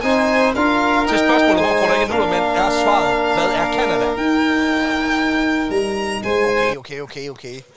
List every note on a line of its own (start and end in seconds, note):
0.00 0.54 C4
0.00 0.55 D#4
0.00 0.54 C5
0.00 0.52 G#5
0.54 1.06 D4
0.54 1.06 F4
0.54 1.57 A#4
0.54 1.06 F5
1.06 2.09 D#4
1.06 1.57 D#4
1.06 1.56 G5
1.56 2.09 G#3
1.56 2.08 C5
1.56 2.08 G#5
2.08 4.16 A#3
2.08 4.18 D4
2.08 6.22 A#4
2.08 4.16 F5
4.16 5.70 D#4
4.16 6.74 D#4
4.16 5.70 G5
5.70 6.21 G3
5.70 6.22 A#5
6.22 6.74 G#3
6.22 6.74 C5
6.22 6.74 G#5